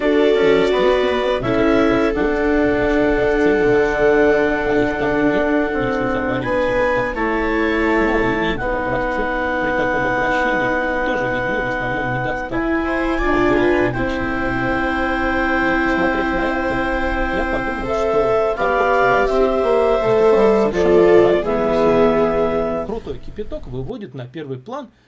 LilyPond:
<<
  \new Staff \with { instrumentName = "clarinet" } { \time 4/4 \tempo 4 = 84 d''2 e''4 fis''4~ | fis''1~ | fis''4 gis''4 a''2 | fis''1~ |
fis''4. gis''2 g''8~ | g''1~ | g''4 e''4 f''4 e''4~ | e''4 d''4 e''2 | }
  \new Staff \with { instrumentName = "viola" } { \time 4/4 a'4 b'4 a'2~ | a'1~ | a'4 b'4 cis''2 | b'1~ |
b'2 c''8 d''8 b'8 c''8~ | c''1~ | c''2 d''4 c''4~ | c''4 a'4 gis'2 | }
  \new Staff \with { instrumentName = "viola" } { \time 4/4 fis'2 e'4 d'4~ | d'1~ | d'2 e'2 | dis'1~ |
dis'4. e'4 f'4 e'8~ | e'1~ | e'4 a'4 g'2 | a'4 f'4 b2 | }
  \new Staff \with { instrumentName = "bassoon" } { \time 4/4 d'8 cis'8 b4 cis'4 d'4~ | d'4 d2 d'4 | c'4 b4 a2 | b1~ |
b4. e'4 d'4 c'8~ | c'1~ | c'2 b4 c'8 ais8 | a8 g8 f4 e2 | }
>>